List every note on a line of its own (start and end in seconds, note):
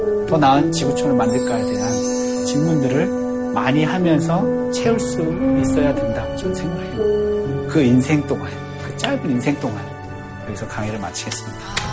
0.00 0.26 G#3
0.28 0.53 F#3
0.54 0.80 E3
0.81 4.01 B3
4.01 4.39 E3
4.39 5.39 B3
5.39 5.90 C4
5.93 6.41 C#4
6.41 6.93 F#3
6.96 7.45 G#3
7.45 10.01 C#3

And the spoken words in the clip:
더 나은 지구촌을 만들까에 대한 질문들을 많이 하면서 채울 수 있어야 된다고 저는 생각해요. 그 인생 동안, 그 짧은 인생 동안 여기서 강의를 마치겠습니다.